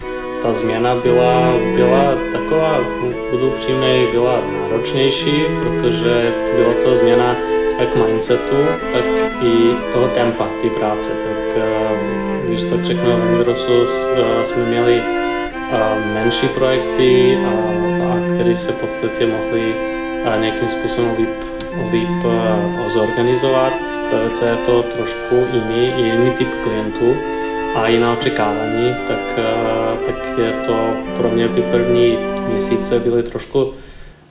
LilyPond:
<<
  \new Staff \with { instrumentName = "violin" } { \time 4/4 \tempo 4 = 58 b'2. cis''4 | b'2 c''8 b'8 a'4 | e''4. d''8 c''2~ | c''8 d''8 e''4 f''4 g''4 |
a''2 g''2~ | g''4 a''2. | g''2 a''4 f''4~ | f''4 e''4 d''2 | }
  \new Staff \with { instrumentName = "violin" } { \time 4/4 fis'4 gis'8 a'8 b'4 a'4~ | a'4 gis'4 a'2 | gis'8 a'8 b'4 a'2~ | a'8 b'8 c''4. b'8 c''4~ |
c''1~ | c''2. d''4~ | d''4 c''8 ais'8 a'2 | g'2 a'4 g'4 | }
  \new Staff \with { instrumentName = "viola" } { \time 4/4 dis'4 e'2. | fis'4 e'2. | d'8 c'8 b8 e'2~ e'8 | f'4 g'4 f'4 e'4 |
f'2 e'2~ | e'4 f'2.~ | f'4 e'2 d'4~ | d'4 c'2 b4 | }
  \new Staff \with { instrumentName = "cello" } { \time 4/4 b4 e8 fis8 gis4 a4 | d4 e4 a8 b8 c'4 | b8 a8 gis4 a4. g8 | f4 c'4 d'4 c'8 ais8 |
a8 g8 f4 c'2~ | c'4 f4 f'8 e'8 d'8 c'8 | ais4 c'4 cis'4 d'4 | b4 c'4 fis4 g4 | }
>>